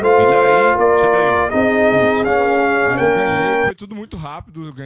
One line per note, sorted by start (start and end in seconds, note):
0.00 0.74 A3
0.00 1.50 F4
0.00 0.75 C5
0.00 0.77 F5
0.75 1.51 A#3
0.75 1.49 A#4
0.75 1.50 D5
1.50 2.26 C4
1.50 2.24 D#4
1.50 2.97 G#4
1.50 2.24 D#5
2.24 3.71 C#4
2.24 2.98 C#4
2.24 2.97 F5
2.97 3.71 A#3
2.97 3.71 A#4
2.97 3.71 G5